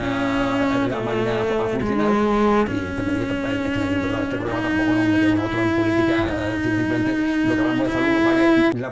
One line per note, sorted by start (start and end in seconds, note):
0.00 0.90 C#4
0.90 1.80 A3
1.81 2.66 G#3
2.66 4.45 C#4
4.50 5.36 D#4
5.36 6.26 E4
6.28 7.85 D#4
7.85 8.72 E4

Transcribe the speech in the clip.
a, la máquina a, funcionar. Y este médico, este médico, perdón, este programa tampoco nos metemos nosotros en política, sino simplemente lo que hablamos de salud, para que la